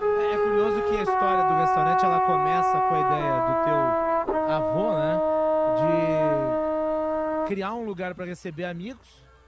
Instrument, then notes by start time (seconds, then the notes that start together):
trombone
0.00 G#4
1.06 F#4
3.19 E4
4.31 D#4